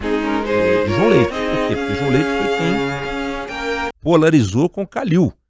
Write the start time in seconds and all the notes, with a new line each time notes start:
0.00 G#3 C4 D#4 G#4
0.21 C#4 A#4
0.43 D#4 G#4 C5
0.86 A#3 F4 A#4 C#5
1.29 C4 D#4 G#4 D#5
1.74 C#4 F5
2.60 C#3
3.04 C#4
3.47 A#3 A#4 G5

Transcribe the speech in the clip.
é, de João Leite. Por quê? Porque João Leite foi quem polarizou com Calil.